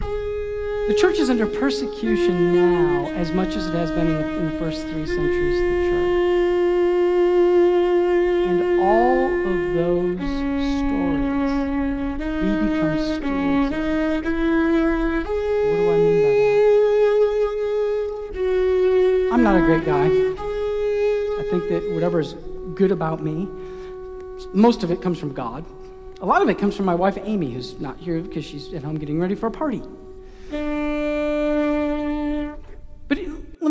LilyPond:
\new Staff \with { instrumentName = "viola" } { \time 4/4 \tempo 4 = 59 gis'2 f'4 dis'4~ | dis'4 f'2.~ | f'2 cis'2 | dis'4 cis'8 dis'8 e'4 gis'4~ |
gis'2 fis'4 e'8 fis'8 | gis'2 fis'2~ | fis'1~ | fis'2 d'2 | }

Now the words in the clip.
the church is under persecution now as much as it has been in the, in the first three centuries of the church. And all of those stories we become stewards of. What do I mean by that? I'm not a great guy. I think that whatever is good about me, most of it comes from God. A lot of it comes from my wife, Amy, who's not here because she's at home getting ready for a party. But let